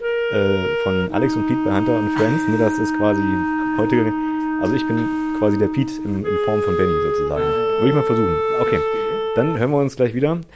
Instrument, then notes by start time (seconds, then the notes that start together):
clarinet
0.00 A#4
1.09 D#4
6.21 G#4
7.33 A4